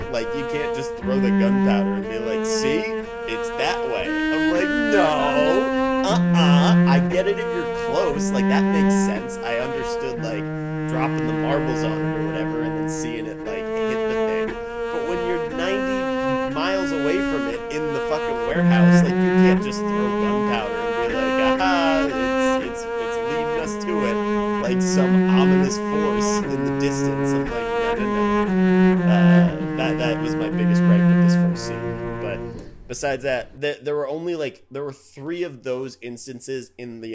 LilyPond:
\new Staff \with { instrumentName = "cello" } { \time 4/4 \tempo 4 = 59 ais4 g4 a4 ais4 | dis'8 d'8 c'4 f4 ais4 | g4 ais4 dis2~ | dis4~ dis16 a4 ais4 c'8.~ |
c'16 cis'4 ais4 f8 fis8 gis8.~ | gis16 ais8 c'8 cis'8 c'8 ais4 gis8.~ | gis16 fis4 gis8. cis4 ais8 gis8 | fis8 f8 dis4 f4 ais,4 | }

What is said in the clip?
Like, you can't just throw the gunpowder and be like, see, it's that way. I'm like, no, uh uh I get it if you're close. Like, that makes sense. I understood, like, dropping the marbles on it or whatever and then seeing it like hit the thing But when you're 90 miles away from it in the fucking warehouse, like you can't just throw gunpowder and be like, "Aha, it's it's it's leading us to it." Like some ominous force in the distance. I'm like, "No, no, no." Uh, that that was my biggest gripe with this first scene. But besides that, th- there were only like there were 3 of those instances in the